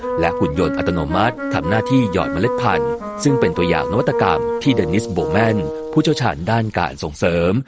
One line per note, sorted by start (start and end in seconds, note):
0.00 0.53 B3
0.53 1.07 C#4
1.08 1.35 D#4
1.36 1.61 C#4
1.61 2.15 B3
2.19 2.42 C#4
2.42 2.69 B3
2.69 2.97 A#3
2.99 3.26 G#3
3.26 3.53 A#3
3.53 4.07 B3
4.09 4.62 A#3
4.62 5.16 A#2
5.16 6.25 D#3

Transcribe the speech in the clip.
และหุ่นยนต์อัตโนมัติทำหน้าที่หยอดเมล็ดพันธุ์ซึ่งเป็นตัวอย่างนวัตกรรมที่เดนิสโบแมนผู้เชี่ยวชาญด้านการส่งเสริม